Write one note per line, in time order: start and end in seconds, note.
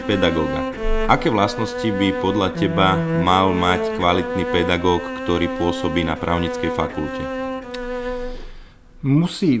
0.00 0.72 C4
0.76 1.10 A3
1.10 2.54 B3
2.54 3.26 E3
3.28 4.00 A3
4.03 4.72 B3
4.72 6.16 C4
6.16 6.89 B3
6.92 7.63 C4
7.63 8.35 B3